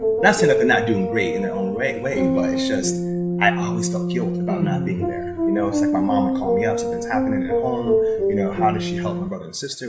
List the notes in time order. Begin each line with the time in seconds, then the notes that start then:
0.00 A3
0.18 A#3
0.37 A3
0.70 A#3
2.15 C4
2.81 F3
5.01 F4
5.36 E4
5.71 D4
6.06 C4
6.44 A#3
7.12 C4
7.49 A#3
7.86 A3
8.18 G3
8.56 F3